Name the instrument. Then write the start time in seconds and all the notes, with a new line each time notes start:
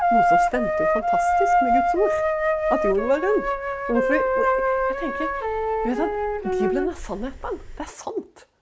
flute
0.00 F5
0.51 D#5
1.01 F5
1.95 D#5
2.96 C#5
3.94 C5
4.92 C#5
5.41 A4
5.91 G#4
6.41 F#4